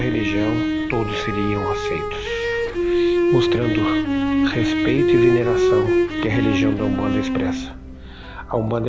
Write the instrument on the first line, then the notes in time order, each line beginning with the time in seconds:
viola
0.00 D#4
0.91 G#4
2.25 A#4
2.74 F4
3.61 D#4
4.04 C#4
4.51 D#4
4.96 F4
5.42 F#4
5.85 F4
6.09 D#4
6.29 C#4
6.77 C4